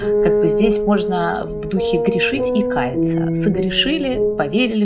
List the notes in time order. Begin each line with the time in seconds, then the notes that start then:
0.00 G#3
1.75 A#3
2.36 B3
2.93 E3
3.52 F#3
4.13 G#3